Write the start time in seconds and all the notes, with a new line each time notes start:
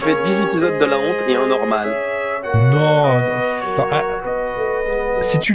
0.00 A#3 C#4 G#4 C#5
0.27 G4
0.59 G#3 G#4 C5 D#5
1.81 C#4 C#5 E5
2.41 A#3 F#4 F#5
3.03 B3 B4 D#5
3.60 F#3 A#4 C#5
4.21 B3 B4 D#5
4.56 A3
4.84 G#3 B3
5.14 F#3 A4